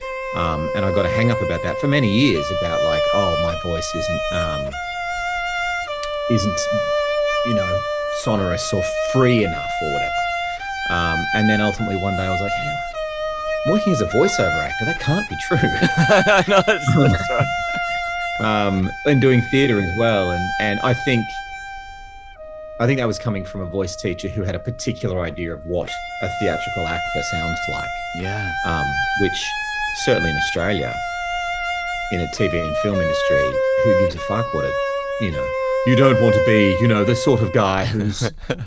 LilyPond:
\new Staff \with { instrumentName = "violin" } { \time 4/4 \tempo 4 = 51 c''2 d''4 dis''4 | f''4 d''2 dis''4 | f''4 g''4 f''4 dis''4 | f''8 g''16 gis''16 g''4 f''2 |
g''2. dis''4~ | dis''2 f''2 | g''4 gis''8 g''8 f''4. dis''8 | cis''8 c''8 cis''4 c''2 | }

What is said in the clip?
Um, and I got a hang up about that for many years about like, oh, my voice isn't um, isn't, you know, sonorous or free enough or whatever. Um, and then ultimately one day I was like, hey, I'm working as a voiceover actor. That can't be true. no, that's, that's right. um, and doing theater as well. And and I think I think that was coming from a voice teacher who had a particular idea of what a theatrical actor sounds like, Yeah. um, which certainly in Australia, in a TV and film industry, who gives a fuck what it, you know, you don't want to be, you know, this sort of guy who's,